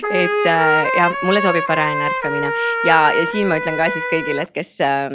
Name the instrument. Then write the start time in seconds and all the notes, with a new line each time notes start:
trumpet
0.03 G#4
0.56 A#4
0.84 C5
1.11 C#5
1.67 C5
2.21 A#4
3.32 B4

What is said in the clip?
et ja mulle sobib varajane ärkamine ja, ja siin ma ütlen ka siis kõigile, et kes